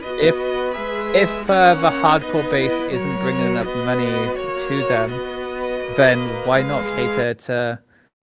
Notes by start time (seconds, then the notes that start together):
0.00 B3 F#4 B4 D#5
0.73 G#3 G#4 E5
1.46 A#3 C#4 C#5 F#5
2.20 B3 D#4 B4 D#5
2.55 E4
2.90 F#3 F#4 A#4 C#5
3.63 B3 B4 D#5
4.34 A#3 C#5
5.08 B3 B4 D#5
5.80 A#3
6.52 G#3 G#4 F5